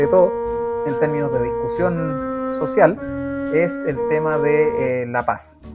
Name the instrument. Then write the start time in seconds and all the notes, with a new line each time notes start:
bassoon
0.00 A#3
1.94 C4
2.95 C#4
3.94 A#3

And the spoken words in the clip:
de todos, en términos de discusión social, es el tema de eh, la paz.